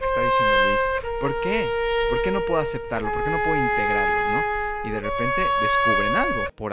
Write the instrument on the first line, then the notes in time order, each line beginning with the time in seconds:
oboe
0.00 C5
1.03 A#4
3.02 G#4
5.02 C#5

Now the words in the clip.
que está diciendo Luis. ¿Por qué? ¿Por qué no puedo aceptarlo? ¿Por qué no puedo integrarlo? ¿no? Y de repente descubren algo. Por